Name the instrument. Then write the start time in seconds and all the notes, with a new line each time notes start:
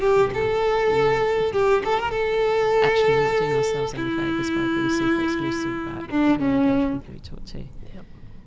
violin
0.00 G4
0.34 A4
1.52 G4
1.84 A4
1.99 A#4
2.10 A4
3.96 E4
6.09 D4
6.39 C#4